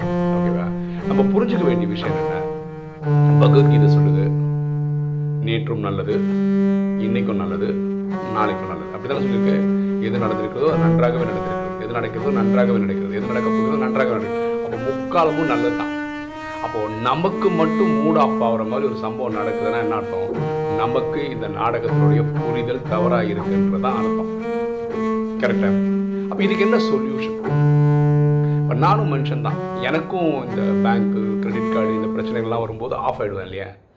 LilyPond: \new Staff \with { instrumentName = "double bass" } { \time 4/4 \tempo 4 = 59 f4 g8 f8 dis4 d4~ | d2 g2 | fis4 g4 fis8 e8 fis4 | g4 a4 ais8 c'8 d'4 |
dis'4 a2 ais4 | dis4. d8 dis8 f8 g8 a8 | ais8 a8 g4 a4 d4~ | d4 fis4 g4 a4 | }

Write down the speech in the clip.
ஓகேவா நம்ம புரிஞ்சுக்க வேண்டிய விஷயம் என்னென்ன பகவத்கீதை சொல்லுது நேற்றும் நல்லது இன்றைக்கும் நல்லது நாளைக்கும் நல்லது. அப்படி தானே சொல்லியிருக்கு? எது நடந்திருக்கிறதோ நன்றாகவே நடந்திருக்கிறது. எது நடக்கிறதோ நன்றாகவே நடக்கிறது. எது நடக்க போகிறதோ நன்றாகவே நடக்கிறது. அப்போ முக்காலமும் நல்லது தான் அப்போது நமக்கு மட்டும் மூட் ஆஃப் ஆகிற மாதிரி ஒரு சம்பவம் நடக்குதுன்னா என்ன அர்த்தம்? நமக்கு இந்த நாடகத்தினுடைய புரிதல் தவறாக இருக்குன்றது தான் அர்த்தம் கரெக்டாக அப்போ இதுக்கு என்ன சொல்யூஷன் இப்போ நானும் மனுஷன் தான். எனக்கும் இந்த பேங்க்கு கிரெடிட் கார்டு இந்த பிரச்சனைகள்லாம் வரும்போது ஆஃப் ஆகிடுவேன் இல்லையா?